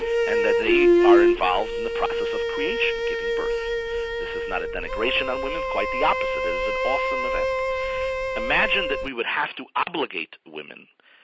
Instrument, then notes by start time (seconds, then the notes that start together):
viola
0.00 A#4
0.66 F4
1.40 A#4
4.87 C5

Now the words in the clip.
and that they are involved in the process of creation, giving birth. This is not a denigration on women; quite the opposite. It is an awesome event. Imagine that we would have to obligate women